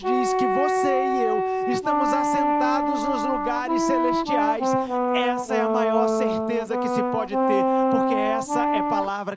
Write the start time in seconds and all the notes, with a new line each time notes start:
0.02 F#4
1.81 D4
3.63 E4
4.24 D4
4.57 C4
4.87 B3
5.45 A3
6.67 B3
7.28 C4
8.45 D4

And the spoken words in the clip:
diz que você e eu estamos assentados nos lugares celestiais, essa é a maior certeza que se pode ter, porque essa é palavra